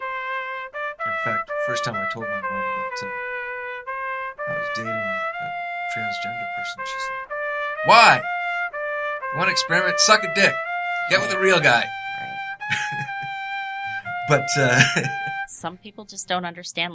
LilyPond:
\new Staff \with { instrumentName = "trumpet" } { \time 4/4 \tempo 4 = 124 c''4. d''8 e''4 d''4 | e''8 d''8 c''4 b'2 | c''4 d''4 e''4 f''4~ | f''2 c''4 d''4 |
dis''4 f''4 d''4 c''4 | d''4 e''4 f''4 d''4 | g''2 gis''4 g''4~ | g''4 f''2 g''4 | }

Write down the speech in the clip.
in fact, first time I told my mom that uh, I was dating a, a transgender person, she said, "Why? If you want to experiment, suck a dick. Get with a real guy." right. But uh, Some people just don't understand.